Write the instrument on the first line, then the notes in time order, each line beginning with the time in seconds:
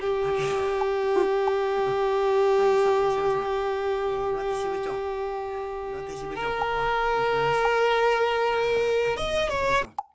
violin
0.00 G4
6.35 A#4
9.16 D#5
9.49 C#5